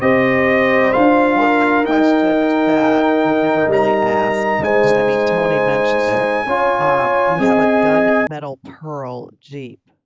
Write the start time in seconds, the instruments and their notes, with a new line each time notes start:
0.00 tuba C4, trombone G4, horn C5, trumpet D#5
0.92 tuba D4, trombone F4, trumpet F5
1.38 horn A#4
1.84 tuba D#4, trombone D#4, trumpet G5
3.66 tuba G3, trumpet A#5
4.62 tuba G#3, horn C5, trumpet G#5
6.46 tuba C#4, trombone F4, horn C#5
7.37 tuba C4, trombone G#4, horn D#5